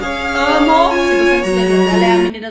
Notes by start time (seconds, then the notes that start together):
0.00 C#4 G#4 C#5 F5
0.90 F4 G#5
1.42 F#3 F#4 A#5
1.90 F4